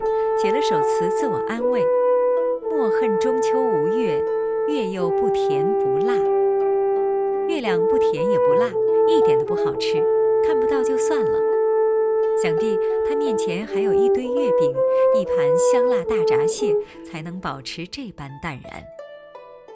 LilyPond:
\new Staff \with { instrumentName = "horn" } { \time 4/4 \tempo 4 = 114 a'2. b'4~ | b'4 a'2.~ | a'4. g'2~ g'8~ | g'2~ g'8 a'4 b'8~ |
b'8 a'4. gis'8 a'4.~ | a'1~ | a'2 g'4 b'4 | c''4 b'4. a'4 gis'8 | }